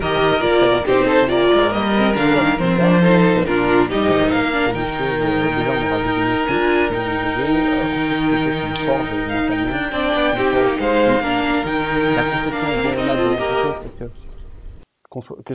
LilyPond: <<
  \new Staff \with { instrumentName = "violin" } { \time 4/4 \tempo 4 = 139 dis''4 d''4 c''4 d''4 | dis''4 f''4 c''2 | ais'4 dis''4 f''4 g''4~ | g''2. gis''4 |
g''1~ | g''4. f''8 g''2~ | g''4 f''2 g''4~ | g''4 f''4 dis''2 | }
  \new Staff \with { instrumentName = "violin" } { \time 4/4 ais'2 g'8 a'8 ais'4~ | ais'2. a'4 | f'4 g'4 ais'2~ | ais'1~ |
ais'1~ | ais'2. d''4 | g'4 c''4 ais'2~ | ais'2~ ais'8 a'8 ais'4 | }
  \new Staff \with { instrumentName = "viola" } { \time 4/4 g'4 f'4 dis'4 f'4 | ais8 c'8 d'4 c'8 d'8 dis'4 | d'4 dis'4. d'8 dis'4~ | dis'2. f'4 |
dis'1~ | dis'2. d'4 | dis'2 d'4 dis'4~ | dis'4 d'8 c'16 d'16 dis'8 f'8 g'4 | }
  \new Staff \with { instrumentName = "cello" } { \time 4/4 dis4 ais4 c'4 ais8 gis8 | g4 d8 dis8 f2 | ais,4 g8 dis8 ais4 dis4~ | dis2 dis'4 d'4 |
dis'2 dis2~ | dis4 dis'4. d'8 c'8 b8 | c'8 ais8 gis4 ais4 dis4~ | dis4 ais4 c'4 ais4 | }
>>